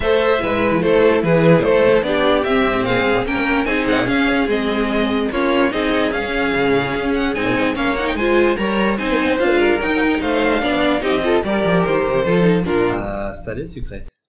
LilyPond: <<
  \new Staff \with { instrumentName = "violin" } { \time 4/4 \tempo 4 = 147 e''2 c''4 b'4 | c''4 d''4 e''4 f''4 | g''4 gis''8 fis''8 f''4 dis''4~ | dis''4 cis''4 dis''4 f''4~ |
f''4. fis''8 gis''4 f''8 fis''16 g''16 | gis''4 ais''4 gis''4 f''4 | g''4 f''2 dis''4 | d''4 c''2 ais'4 | }
  \new Staff \with { instrumentName = "violin" } { \time 4/4 c''4 b'4 a'4 gis'4 | a'4 g'2 gis'4 | ais'4 gis'2.~ | gis'4 f'4 gis'2~ |
gis'2. cis''4 | c''4 cis''4 c''4. ais'8~ | ais'4 c''4 d''4 g'8 a'8 | ais'2 a'4 f'4 | }
  \new Staff \with { instrumentName = "viola" } { \time 4/4 a'4 e'2.~ | e'4 d'4 c'2 | cis'4 dis'4 cis'4 c'4~ | c'4 cis'4 dis'4 cis'4~ |
cis'2 dis'4 cis'8 dis'8 | f'4 ais'4 dis'4 f'4 | dis'2 d'4 dis'8 f'8 | g'2 f'8 dis'8 d'4 | }
  \new Staff \with { instrumentName = "cello" } { \time 4/4 a4 gis4 a4 e4 | a4 b4 c'2 | ais4 c'4 cis'4 gis4~ | gis4 ais4 c'4 cis'4 |
cis4 cis'4 c'4 ais4 | gis4 g4 c'4 d'4 | dis'4 a4 b4 c'4 | g8 f8 dis8 c8 f4 ais,4 | }
>>